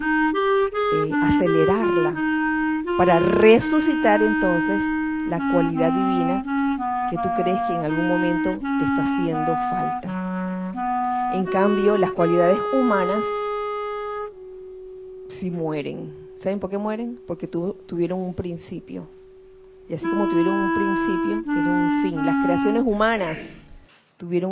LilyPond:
\new Staff \with { instrumentName = "clarinet" } { \time 4/4 \tempo 4 = 84 dis'8 g'8 gis'8 d'8 g'8 f'8 dis'4 | f'4 dis'2~ dis'8 cis'8 | c'4 cis'8 b8 ais4 dis'4 | cis'4 b4 fis4 b4 |
fis'4 gis'2. | fis'1~ | fis'1 | e'2 d'4 cis'4 | }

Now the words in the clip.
eh, acelerarla para resucitar entonces la cualidad divina que tú crees que en algún momento te está haciendo falta. En cambio, las cualidades humanas sí mueren. ¿Saben por qué mueren? Porque tuvieron un principio. Y así como tuvieron un principio, tienen un fin. Las creaciones humanas tuvieron